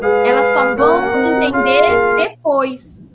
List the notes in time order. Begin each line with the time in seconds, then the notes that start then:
0.00 G#3 G#4 B4 F5
0.75 A#3 C#4 A#4 F#5
1.13 C4 D#4
1.50 C#4 F4 G#4 F5
1.88 A#3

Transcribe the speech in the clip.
elas só vão entender depois.